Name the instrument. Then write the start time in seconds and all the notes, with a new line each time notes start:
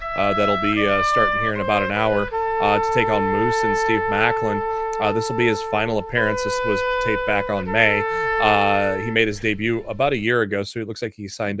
oboe
0.00 E5
0.76 D5
1.54 C5
1.94 B4
2.31 A4
6.15 B4
7.66 A4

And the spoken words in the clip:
Uh, that'll be uh, starting here in about an hour uh, to take on Moose and Steve Maclin. Uh, this will be his final appearance. This was taped back on May. Uh, he made his debut about a year ago, so it looks like he signed